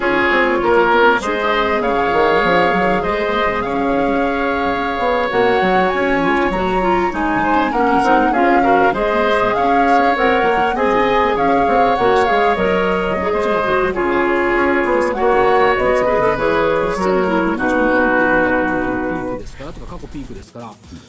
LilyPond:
<<
  \new Staff \with { instrumentName = "flute" } { \time 4/4 \tempo 4 = 99 cis''2 dis''4 f''4~ | f''4 dis''4 f''2~ | f''8. fis''4 gis''4 ais''4 gis''16~ | gis''8. fis''4 f''4 dis''4 f''16~ |
f''8. fis''4 gis''4 f''4 fis''16~ | fis''16 f''8 dis''2~ dis''16 cis''4~ | cis''4 fis''4 dis''4 cis''4~ | cis''4 b'2. | }
  \new Staff \with { instrumentName = "oboe" } { \time 4/4 gis'4 ais'4 c''4 cis''4~ | cis''4 c''4 cis''2~ | cis''1~ | cis''16 c''8 ais'4 gis'8 ais'8 c''4 cis''16~ |
cis''4.~ cis''16 dis''4 cis''4~ cis''16~ | cis''2 c''4 gis'4~ | gis'4 cis''4. b'4. | ais'4 fis'2. | }
  \new Staff \with { instrumentName = "clarinet" } { \time 4/4 f'2 gis'2~ | gis'1~ | gis'8. fis'4. f'8 fis'8 f'8 dis'16~ | dis'8. cis'8 dis'8 f'8 fis'8 gis'4~ gis'16~ |
gis'8. ais'4 gis'2 fis'16~ | fis'16 gis'8 ais'4 gis'8. fis'8 f'4~ | f'4 fis'4. gis'16 a'16 gis'4 | fis'8 e'8 dis'2. | }
  \new Staff \with { instrumentName = "bassoon" } { \time 4/4 cis'8 c'8 ais4 gis4 cis8 dis8 | f8 fis8 gis4 cis'2~ | cis'16 b8 ais8 fis8 cis'4 fis4 gis16~ | gis8. ais8 c'8 cis'4 gis4 cis'16~ |
cis'8. c'8 ais8 c'4 cis'8 c'8 ais16~ | ais16 gis8 fis4~ fis16 gis4 cis4 | cis'8 b8 ais4 b4 e4 | fis4 b,2. | }
>>